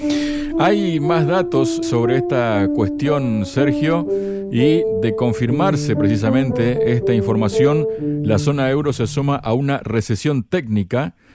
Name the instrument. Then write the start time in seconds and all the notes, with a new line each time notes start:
tuba
0.00 D4
0.51 E4
1.02 F4
1.52 E4
2.02 F4
2.52 D4
3.04 C#4
3.56 D4
4.05 G3
4.57 A3
5.47 D3
5.94 D4
6.23 C4
6.49 B3
6.73 A3
7.00 G3
7.51 A3
7.98 D3